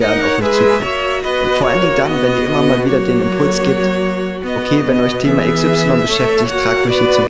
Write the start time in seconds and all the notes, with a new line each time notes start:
0.00 D#4 A#4 D#5 F#5
0.21 C#5
0.40 G#3 G#4 B4 E5
0.80 A#3 F#4 C#5
1.22 B3 B4 D#5
1.62 A#3 F#4 C#5
2.03 B3 D#5
2.48 B2
2.85 F#3 A#3 C#5
4.43 B3 D#5
4.82 B2
5.24 E3 G#4 E5
6.06 A3 A4 C#5
6.48 A#3 F#4 F#5
6.87 B3 B4 D5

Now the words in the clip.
werden auf euch zukommen. Und vor allen Dingen dann, wenn ihr immer mal wieder den Impuls gibt, okay, wenn euch Thema XY beschäftigt, tragt euch hier zum